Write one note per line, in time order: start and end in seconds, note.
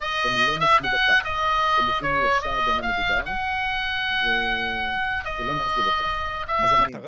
0.01 0.60 D#5
0.60 0.80 E5
0.83 1.23 F#5
1.24 2.02 D#5
2.02 2.41 C#5
2.41 2.82 D#5
2.82 3.22 F5
3.25 5.25 F#5
5.25 6.46 D#5
6.47 6.88 E5